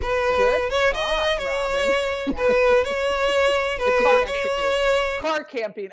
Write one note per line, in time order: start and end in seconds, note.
0.02 0.70 B4
0.70 0.93 C#5
0.93 1.38 D#5
1.38 2.32 C#5
2.37 2.84 B4
2.84 3.78 C#5
3.78 4.25 B4
4.26 5.21 C#5